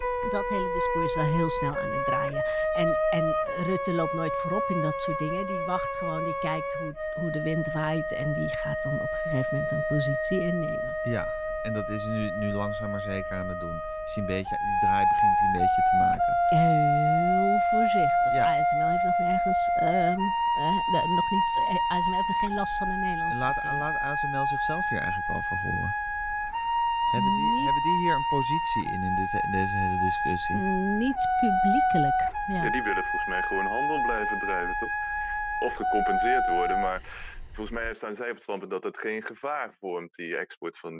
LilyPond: \new Staff \with { instrumentName = "flute" } { \time 4/4 \tempo 4 = 52 b'4. cis''8 dis''4 cis''4~ | cis''2 dis''2~ | dis''1~ | dis''8 gis''4 fis''8 f''2~ |
f''4. ais''2 gis''8~ | gis''2. ais''4~ | ais''4 gis''2 fis''4 | gis''2. fis''4 | }